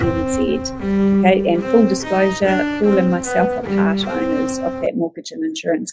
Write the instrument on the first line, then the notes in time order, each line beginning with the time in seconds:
double bass
0.00 C4
0.80 G3
1.61 C4
2.02 D#4
2.45 D4
2.83 C4
3.24 B3
3.66 G3
4.05 C4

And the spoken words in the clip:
Okay, and full disclosure, Paul and myself are part owners of that mortgage and insurance